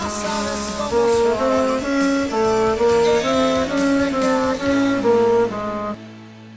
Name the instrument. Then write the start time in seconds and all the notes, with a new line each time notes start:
bassoon
0.00 G#3
0.90 A#3
1.37 C4
1.81 C#4
2.30 A3
2.77 A#3
3.22 C4
3.67 C#4
4.11 C4
4.57 C#4
5.02 A#3
5.50 G#3